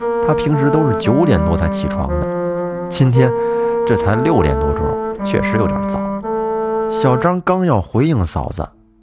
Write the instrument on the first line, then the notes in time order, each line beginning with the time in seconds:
bassoon
0.00 A#3
0.51 A3
1.03 G3
2.06 F3
3.13 A#3
4.10 A3
5.18 G3
6.22 A3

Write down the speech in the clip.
他平时都是九点多才起床的，今天这才六点多钟，确实有点早。小张刚要回应嫂子，